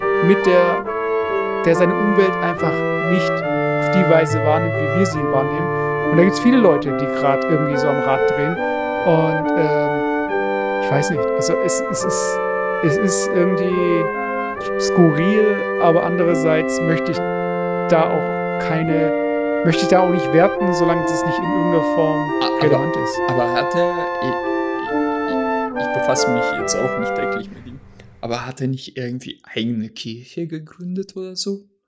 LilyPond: <<
  \new Staff \with { instrumentName = "trumpet" } { \time 4/4 \tempo 4 = 70 d''4 cis''4 d''4 e''4 | f''4 e''4 d''2 | e''4 fis''4 g''4 fis''4 | g''4 e''4 d''2 |
c''4 d''2 e''4 | f''2. g''4 | a''4 ais''2 a''4~ | a''2 g''8 f''8 e''8 f''8 | }
  \new Staff \with { instrumentName = "horn" } { \time 4/4 ais'4 a'2 b'8 cis''8 | d''4 cis''4 a'4. b'8 | c''2 b'4 a'4 | b'4 c''2 b'4 |
c''8 f''8 b'2 c''4~ | c''2 d''4 c''4~ | c''4 d''4 c''2~ | c''4 f''8 e''8 d''8 c''8 b'4 | }
  \new Staff \with { instrumentName = "trombone" } { \time 4/4 g'8 f'8 e'4 f'4 g'4 | a'4. g'8 f'2 | g'4 a'4 d'2~ | d'4 c'4 a'4 g'4~ |
g'8 c'8 g'2. | a'2 ais'4 g'4 | f'2 g'4 f'4~ | f'8 g'8 a'4 d'4 g'4 | }
  \new Staff \with { instrumentName = "tuba" } { \time 4/4 g4 a8 g8 f4 e4 | d4 a,4 d4 d'4 | c'4 b8 a8 b8 cis'8 d'4 | g4 a4 fis4 g4 |
gis4 g2 c'4 | f2 d'4 e'4 | f'8 e'8 d'4 e'4 f'4~ | f'8 e'8 d'8 c'8 b8 a8 g4 | }
>>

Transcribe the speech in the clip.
mit der, der seine Umwelt einfach nicht auf die Weise wahrnimmt, wie wir sie wahrnehmen. Und da gibt es viele Leute, die gerade irgendwie so am Rad drehen. Und ähm, ich weiß nicht. Also es, es, ist, es ist irgendwie skurril, aber andererseits möchte ich da auch keine, möchte ich da auch nicht werten, solange das nicht in irgendeiner Form aber- relevant ist. Aber hat er, ich, ich, ich befasse mich jetzt auch nicht täglich mit ihm, aber hat er nicht irgendwie eigene Kirche gegründet oder so?